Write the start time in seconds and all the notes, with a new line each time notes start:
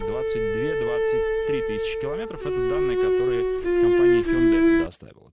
0.00 A4
2.40 F#4
3.64 F4
4.25 E4